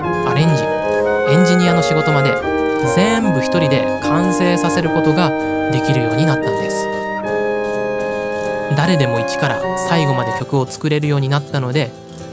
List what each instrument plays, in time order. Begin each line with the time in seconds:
0.00 tuba F3, trombone F4, horn G#4, trumpet G#5
0.41 tuba F#3, trombone D#4, horn A#4
0.81 tuba G#3, horn C5
1.05 trumpet F#5
1.25 trombone G#4
1.61 tuba A#3, horn C#5, trumpet F5
2.04 horn C5
2.41 tuba D#4, trombone G4, horn A#4, trumpet G5
2.83 tuba C#4, trombone F4
3.19 tuba C4, trombone D#4, horn C5, trumpet G#5
4.00 tuba D4, trombone F4, horn A#4
4.83 trombone D#4, tuba D#4, trumpet G5
6.41 tuba G3, trumpet A#5
7.23 tuba G#3, horn C5, trumpet G#5
8.81 tuba C#4, trombone F4, horn C#5
9.61 tuba F#3, trombone F#4, trumpet A#5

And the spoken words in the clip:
アレンジエンジニアの仕事まで全部一人で完成させることができるようになったんです。誰でも一から最後まで曲を作れるようになったので